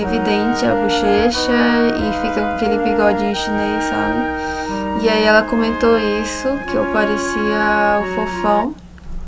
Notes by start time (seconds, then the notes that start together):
0.00 F#3 D#4 A#4 F#5
0.32 G#3
0.63 A#3 D4 F5
1.02 G#4
1.30 B3 D#4 F#4 D#5
1.67 A#3
1.96 G#3 B4 F5
2.63 A#3 D4 A#4
3.32 D#4 G5
4.64 G3 A#5
5.32 G#3 C5 G#5
6.64 C#4 F4 C#5
7.97 F#3 F#4 A#5
8.31 F4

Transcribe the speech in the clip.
evidente a bochecha e fica com aquele bigodinho chinês, sabe? E aí ela comentou isso, que eu parecia o fofão.